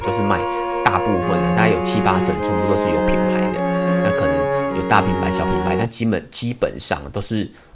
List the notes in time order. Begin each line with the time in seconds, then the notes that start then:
0.00 A#3 F4 A#4 C#5
1.18 F3 G#4
1.75 F#3
2.35 G#3 D#4 C5
2.95 F#3
3.52 F3 C#4 C#5
4.12 C#3
4.68 F#3 A#4
5.30 F#4